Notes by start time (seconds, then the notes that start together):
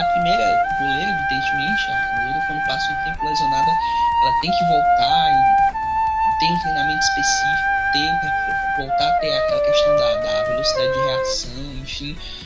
0.00 F5
0.63 G5
3.18 A5
3.79 A#5
4.46 F5
5.07 G5
5.73 A5
6.63 G5
8.87 F5
9.19 D#5
9.50 D5
10.13 D#5
10.74 C5